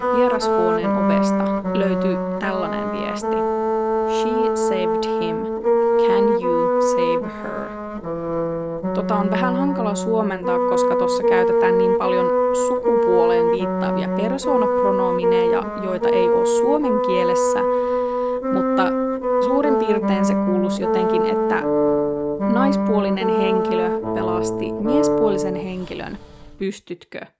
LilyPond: \new Staff \with { instrumentName = "bassoon" } { \time 4/4 \tempo 4 = 75 b8 a8 g4 fis4 gis4 | a2. ais4 | b4 gis4 e4 fis4~ | fis4 b4 ais4 b4 |
ais4 fis4 b4 ais8 gis8 | ais4 b2 c'4 | b8 a8 g4 a4 d4 | g4 a4 a,4 d4 | }